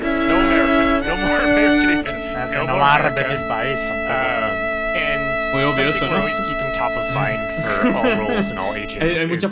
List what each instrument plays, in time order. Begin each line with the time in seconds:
0.00 cello C#4, viola E4, violin A4 E5
1.01 viola D4, cello D4, violin F#5
2.01 cello A3, viola C#4, violin E5